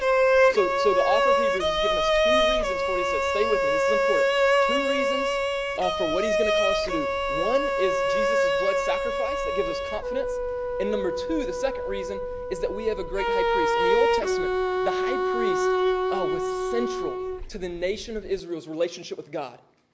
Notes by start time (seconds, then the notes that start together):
0.00 C5
0.55 C#5
1.60 D#5
2.62 C#5
5.81 D#5
6.88 C#5
10.02 B4
13.17 A#4
14.23 F#4